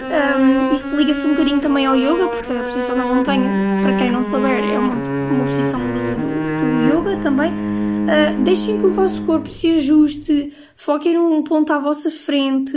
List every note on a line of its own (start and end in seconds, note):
0.00 0.80 C4
0.80 1.63 C#4
1.64 2.44 A#3
2.44 3.26 B3
3.26 4.08 G3
4.09 4.92 G#3
4.93 5.75 C#3
5.76 6.16 A#2
6.16 6.98 D#3
7.00 9.46 G#2